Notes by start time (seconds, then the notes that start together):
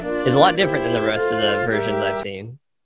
0.00 A#3 D4 F4 D5
0.56 E4 G4 C5
1.12 A3 F4 C5 F5
1.68 G3 G4 A#4 E5